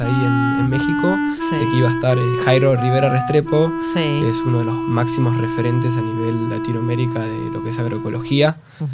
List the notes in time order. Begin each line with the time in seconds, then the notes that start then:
0.02 C#4
0.69 D4
1.36 E4
2.06 F#4
2.71 B3
3.43 E4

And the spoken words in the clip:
ahí en, en México, Sí. de que iba a estar eh, Jairo Rivera Restrepo, Sí. que es uno de los máximos referentes a nivel Latinoamérica de lo que es agroecología,